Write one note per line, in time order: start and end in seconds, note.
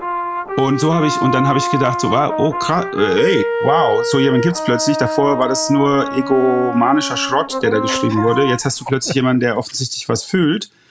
0.00 0.45 F4
0.48 0.92 G4
0.92 2.27 F4
2.27 2.50 D#4
2.51 2.73 F4
2.75 2.96 G4
2.96 3.16 G#4
3.16 4.52 A#4
4.54 5.90 D#4
5.93 7.50 C#4
7.50 7.61 C4
7.62 7.70 A#3
7.70 8.15 C4
8.15 8.60 F4